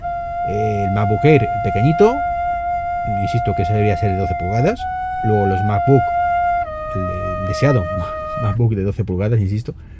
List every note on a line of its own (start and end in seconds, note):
0.00 4.76 F5
4.76 5.71 F#5
5.71 6.64 F5
6.64 8.55 D#5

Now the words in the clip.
el MacBook Air, el pequeñito, insisto que ese debería ser de 12 pulgadas. Luego los MacBook, el deseado MacBook de 12 pulgadas, insisto,